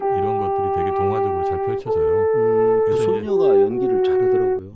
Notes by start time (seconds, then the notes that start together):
0.00 G4
1.85 A4
3.25 G4
3.69 F#4